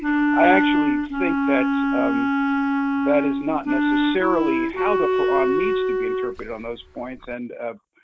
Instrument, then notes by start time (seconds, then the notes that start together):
clarinet
0.00 D4
1.09 C#4
3.64 D4
4.17 E4
4.73 F#4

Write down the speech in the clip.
I actually think that um, that is not necessarily how the Quran needs to be interpreted on those points. And uh,